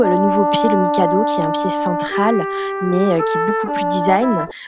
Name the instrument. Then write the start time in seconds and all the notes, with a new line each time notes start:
trombone
0.00 D4
2.11 G4
3.18 A4
3.67 D4
4.21 E4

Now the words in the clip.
euh, le nouveau pied, le Mikado, qui est un pied central, mais qui est beaucoup plus design